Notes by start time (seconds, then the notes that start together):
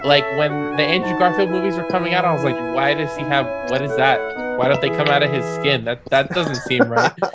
0.00 C#4 A4 C#5 E5
0.48 D4 F#4 A4 F#5
0.71 B4 G#5
0.95 C5
1.01 D#4 A5
1.18 B4
1.45 E4 G#5
1.94 E3
2.39 E4
3.16 D#4
3.39 C#4 C#5
3.62 B3
3.88 A3 F#5
4.34 B3 D#4 B4
4.60 E5
4.81 E3 G#4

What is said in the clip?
Like when the Andrew Garfield movies were coming out, I was like, why does he have what is that? Why don't they come out of his skin? That that doesn't seem right.